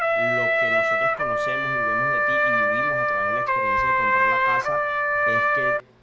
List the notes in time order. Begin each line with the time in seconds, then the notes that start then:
0.00 E5
1.18 D5
3.47 C5
4.64 D5